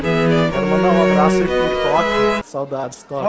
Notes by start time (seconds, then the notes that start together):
0.00 E3 B3 G#4 E5
0.30 D5
0.50 F#3 F#4 A#4 C#5
1.46 B3 B4 D#5
1.73 A#3
1.93 G#3 G#4 E5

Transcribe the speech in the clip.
Quero mandar um abraço aí pro Toca. Saudades, Toca.